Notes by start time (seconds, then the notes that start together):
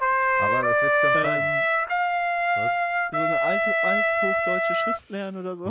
0.00 C5
0.62 D5
1.23 E5
1.89 F5
3.12 E5